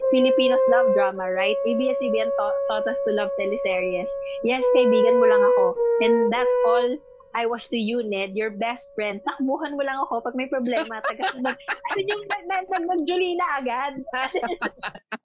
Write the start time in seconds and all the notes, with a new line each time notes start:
0.00 C5
1.14 C#5
4.58 B4
5.75 A#4
6.34 B4
6.89 C#5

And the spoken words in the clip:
Filipinos love drama, right? ABS-CBN taught, taught us to love teleseries. Yes, kaibigan mo lang ako. And that's all I was to you, Ned, your best friend. Takbuhan mo lang ako pag may problema. Taga, nag, as in yung nag, nag, nag, nag-Julina agad. As in,